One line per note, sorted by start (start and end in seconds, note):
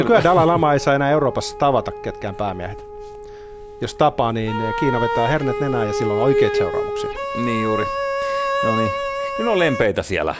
0.00 4.46 G#4
4.46 5.36 A#4
5.40 7.15 G#4
7.15 9.84 C#5